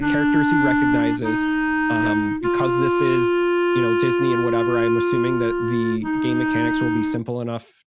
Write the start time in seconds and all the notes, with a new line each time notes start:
0.01 D4
1.21 D#4
2.40 F4
6.01 D#4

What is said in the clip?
Mhm. characters he recognizes. Um, Because this is you know Disney and whatever, I'm assuming that the game mechanics will be simple enough